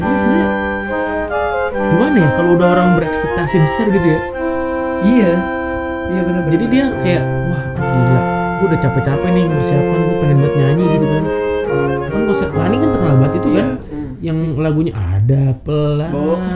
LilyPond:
<<
  \new Staff \with { instrumentName = "clarinet" } { \time 4/4 \tempo 4 = 139 g''2. f''4 | g''2 f''4 g''8 gis''8 | ais''4 a''4 g''2~ | g''1~ |
g''2 f''2~ | f''4 cis''4 c''2 | cis''4 dis''8 cis''8 c''4 ais'8 c''16 cis''16 | ais'4 gis'2. | }
  \new Staff \with { instrumentName = "horn" } { \time 4/4 b'2 c''8 dis''8 d''8 c''8 | b'4 c''4. ais'4. | c''1~ | c''1~ |
c''1~ | c''4 ais'4 a'2 | ais'2 gis'2 | g'4 dis'2. | }
  \new Staff \with { instrumentName = "saxophone" } { \time 4/4 d'2 dis'4 gis'4 | d'4 dis'4 f'4 dis'8 f'8 | g'4 f'4 e'2~ | e'1~ |
e'2 a'2~ | a'4 f'2.~ | f'4 dis'2 f'4 | dis'8 cis'8 c'2. | }
  \new Staff \with { instrumentName = "double bass" } { \time 4/4 g2 gis2 | g4 c'4 d'4 dis'4 | e'4 f'4 c'2~ | c'1 |
c2 f2~ | f4 ais4 f2 | ais8 gis8 g4 gis4 cis4 | dis4 gis,2. | }
>>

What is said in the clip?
Emang sebenarnya gimana ya kalau udah orang berekspektasi besar gitu ya? Iya. Iya benar jadi dia kayak wah gila. Gue udah capek-capek nih mempersiapkan gue pengen banget nyanyi gitu kan. Kan konser Lani kan terkenal banget itu kan? Hmm. yang lagunya ada pelan Bo-